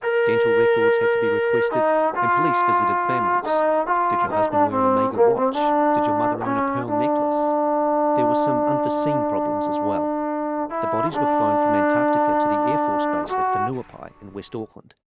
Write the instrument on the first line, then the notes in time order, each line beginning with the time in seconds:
trombone
0.02 A#4
1.71 D#4
2.15 F4
3.45 D#4
3.86 F4
4.31 D#4
4.51 D4
4.70 C4
5.15 A#3
5.35 C4
5.52 D4
6.44 C#4
6.86 D4
10.69 E4
11.14 D4
13.29 F#4